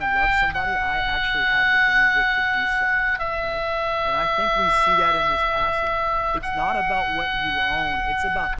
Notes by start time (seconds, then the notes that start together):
0.00 G5
0.53 F#5
3.19 E5
6.41 F#5